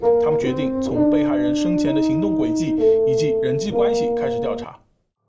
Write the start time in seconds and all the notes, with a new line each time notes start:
0.02 A#3
0.44 C4
0.94 D4
1.86 D#4
2.77 A3
3.72 A#3